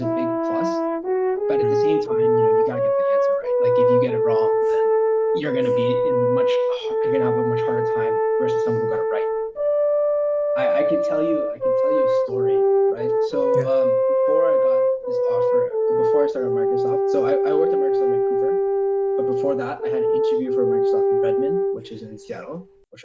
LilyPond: \new Staff \with { instrumentName = "horn" } { \time 4/4 \tempo 4 = 88 e'4. fis'8 gis'4 a'4 | cis''4 b'4 a'2 | b'2 a'2~ | a'2 d''2~ |
d''4 c''4 g'4 a'8 b'8 | c''2 b'4 a'4 | g'1~ | g'4 a'4 g'2 | }